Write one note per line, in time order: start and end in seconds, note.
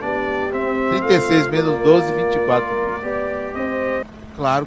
0.00 0.52 B3
0.00 0.50 D4
0.00 1.03 G4
0.00 0.51 D5
0.51 1.51 C4
0.51 1.02 C4
0.51 1.01 E5
1.01 1.52 A3
1.01 2.53 F4
1.01 1.51 F5
1.51 2.50 A#3
1.51 3.03 A#3
1.51 3.54 D5
2.50 3.01 F4
2.50 3.03 A#4
3.01 3.53 B3
3.01 4.02 G4
3.01 3.54 D5
3.54 4.03 C4
3.54 4.03 C5
3.54 4.03 D#5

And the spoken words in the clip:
36 menos 12, 24 mil. Claro